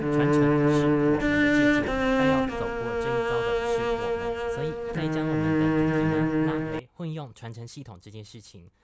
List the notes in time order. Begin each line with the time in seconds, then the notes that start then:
0.00 D3
1.20 D4
1.87 C4
2.48 A#3
4.95 D#3